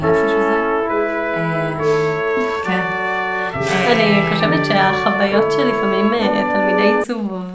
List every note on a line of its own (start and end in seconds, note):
0.00 0.89 A3
0.00 0.84 C#4
0.00 1.76 E4
0.00 0.88 A4
0.84 1.77 G#3
0.84 2.61 E4
0.84 1.76 B4
1.76 2.64 A3
1.76 6.61 A4
1.76 2.63 C#5
2.63 3.52 F#3
2.63 3.53 F#4
2.63 3.51 D5
3.52 4.41 C#3
3.52 4.86 G4
3.52 4.39 E5
4.39 4.85 D3
4.39 5.28 D5
4.85 5.29 F#3
4.85 5.30 F#4
5.30 6.18 A3
5.30 6.18 E4
5.30 6.19 C#5
6.18 7.04 B3
6.18 7.04 D4
6.18 7.04 D5
6.62 7.04 G#4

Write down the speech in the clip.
נפש הזה. כן. אני אה, חושבת שהחוויות שלפעמים תלמידי עיצוב